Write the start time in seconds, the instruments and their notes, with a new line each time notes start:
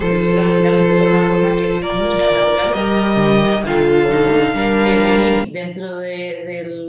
0.00 cello F3, viola F4, violin A4 C5
1.81 cello A#3, violin A#4 D5
2.72 cello G3, viola G4, violin D#5
3.63 cello D3, viola F4, violin A4 F5
4.09 viola D#4
4.54 cello G3, viola D4, violin A#4